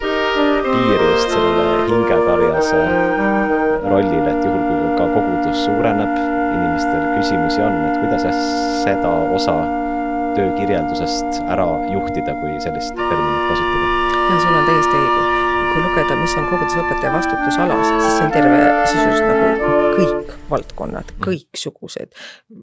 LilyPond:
<<
  \new Staff \with { instrumentName = "flute" } { \time 4/4 \tempo 4 = 95 dis''2. d''4 | g''2 f''2~ | f''1~ | f''1~ |
f''1~ | f''8 ais''2.~ ais''8~ | ais''2 a''4 g''4 | a''8 g''8 f''4 e''4 d''4 | }
  \new Staff \with { instrumentName = "oboe" } { \time 4/4 ais'4 c''2 ais'4~ | ais'1~ | ais'1~ | ais'1~ |
ais'1~ | ais'8 d''2.~ d''8~ | d''1 | cis''4 a'2. | }
  \new Staff \with { instrumentName = "clarinet" } { \time 4/4 g'2 f'2 | dis'2 d'2~ | d'1~ | d'1~ |
d'1~ | d'8 f'2.~ f'8~ | f'2. e'8 d'8 | e'4 d'4. cis'8 f'4 | }
  \new Staff \with { instrumentName = "bassoon" } { \time 4/4 dis'8 d'8 c'8 ais8 a4 ais4 | dis8 f8 g8 dis8 ais2~ | ais1~ | ais1~ |
ais1~ | ais1~ | ais1 | a4 d'4 a4 d4 | }
>>